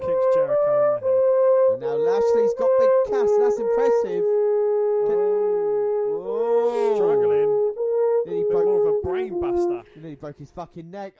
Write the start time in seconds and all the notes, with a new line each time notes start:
0.00 C5
0.48 D5
1.01 C5
1.81 A#4
2.56 C5
3.06 G#4
3.56 A#4
4.06 G#4
6.24 A#4
6.71 G#4
7.76 A#4
8.27 G#4
9.03 F#4
9.30 F4